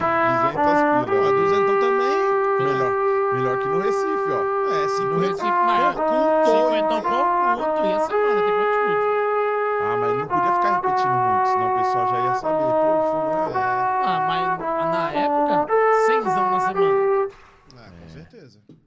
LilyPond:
\new Staff \with { instrumentName = "trombone" } { \time 4/4 \tempo 4 = 111 e'4 d'4 g'2~ | g'1~ | g'2 f'4 dis'4~ | dis'4 f'4 dis'4 gis'4~ |
gis'2. f'4 | fis'2. dis'4~ | dis'4 fis'2 e'4 | d'4 a'4 fis'4 g'4 | }